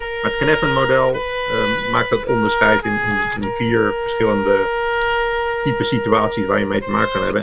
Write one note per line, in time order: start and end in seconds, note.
0.00 1.13 A#4
1.13 2.26 B4
2.27 2.82 A#4
2.82 3.39 G#4
3.41 6.81 A#4
6.81 7.34 C5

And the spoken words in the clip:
maar het Kneffen-model ehm, maakt dat onderscheid in, in, in vier verschillende type situaties waar je mee te maken kan hebben.